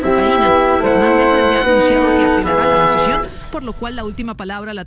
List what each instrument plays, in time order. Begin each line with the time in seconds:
0.00 bassoon C4, cello E4, flute G4, oboe E5
0.41 bassoon B3
0.78 bassoon A3, flute C5
0.85 oboe F#5
1.62 bassoon B3, cello D#4, flute B4
2.04 flute A4
2.42 bassoon E3, cello B3, flute G#4, oboe E5